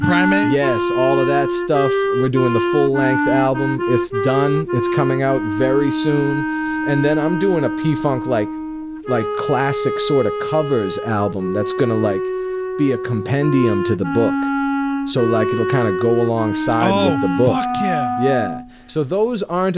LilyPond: \new Staff \with { instrumentName = "clarinet" } { \time 4/4 \tempo 4 = 103 d'4 f'2 g'4 | f'4 d'4 dis'8 f'8 g'4 | f'4 dis'2.~ | dis'2.~ dis'8 gis'8~ |
gis'2.~ gis'8 fis'8~ | fis'2. f'4 | cis'2 fis'2 | dis'4 cis'4 b2 | }